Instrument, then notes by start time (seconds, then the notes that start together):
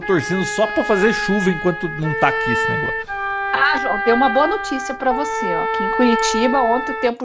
oboe
0.00 G#4
2.02 A4
3.07 G4
5.08 A4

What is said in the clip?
torcendo só para fazer chuva enquanto não tá aqui esse negócio. Ah, João, tem uma boa notícia para você, ó. Aqui em Curitiba, ontem o tempo